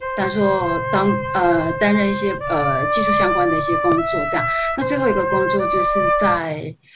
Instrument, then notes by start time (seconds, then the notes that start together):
flute
0.00 C5
2.40 D5
3.97 E5
4.80 C5
5.58 D5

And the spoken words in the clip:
但说当呃担任一些呃技术相关的一些工作这样，那最后一个工作就是在